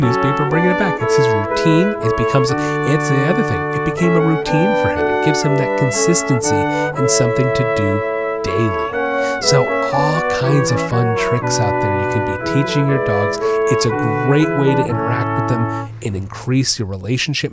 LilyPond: <<
  \new Staff \with { instrumentName = "trumpet" } { \time 4/4 \tempo 4 = 121 a'4 d''4 cis''4 b'4 | cis''4 d''2. | e''8 fis''8 g''4 fis''4 e''4~ | e''4 fis''4 e''2~ |
e''4 cis''4 fis''4 e''4 | d''4 cis''8 d''16 e''16 cis''4 b'4~ | b'2 d''4 cis''4 | b'2 a'2 | }
  \new Staff \with { instrumentName = "horn" } { \time 4/4 fis'4. gis'8 a'4 b'4 | a'1~ | a'4 b'4 fis'4 b'4 | a'4. b'8 cis''2~ |
cis''4 a'4 cis''4 b'8 cis''8~ | cis''8 b'4. ais'4 fis'4~ | fis'4 gis'8 a'8 b'4 a'4~ | a'4 gis'4 e'2 | }
  \new Staff \with { instrumentName = "trombone" } { \time 4/4 cis'4 d'4 e'2~ | e'4 fis'2. | cis'4 d'2. | cis'4 d'4 e'2~ |
e'2 cis'4 b8 cis'8 | d'8 fis'8 g'8 cis'8 fis'8 e'8 d'4~ | d'4 e'2. | fis'4 e'8 d'8 cis'2 | }
  \new Staff \with { instrumentName = "tuba" } { \time 4/4 fis4 b4 a4 gis4 | a4 d2. | a4 b4 a4 g4 | a4 d4 a2~ |
a2 ais4 gis8 ais8 | b4 e4 fis4 b,4~ | b,4 e8 fis8 gis4 a4 | d4 e4 a,2 | }
>>